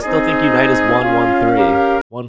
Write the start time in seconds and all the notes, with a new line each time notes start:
0.00 C4 D#4 G#4 D#5
1.00 C#4 F4 F5
1.55 G4 A#4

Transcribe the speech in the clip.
still think Unite is one one three, one